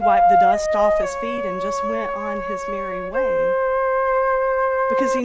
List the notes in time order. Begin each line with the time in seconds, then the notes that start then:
0.00 F5
0.53 D#5
1.02 C#5
3.12 C5